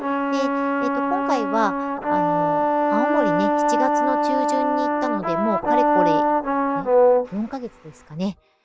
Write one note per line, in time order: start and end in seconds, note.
0.00 2.01 C#4
2.02 5.22 D4
5.22 5.62 E4
5.65 6.43 D4
6.43 6.83 C#4
6.83 7.24 B3